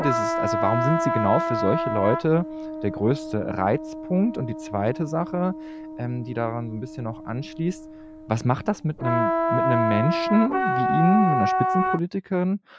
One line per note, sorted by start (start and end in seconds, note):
0.00 2.24 E4
2.24 8.99 D#4
9.00 10.50 E4
10.52 11.99 F#4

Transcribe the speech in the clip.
das? Also warum sind sie genau für solche Leute der größte Reizpunkt? Und die zweite Sache, ähm, die daran so ein bisschen noch anschließt, was macht das mit einem mit einem Menschen wie Ihnen, mit einer Spitzenpolitikerin?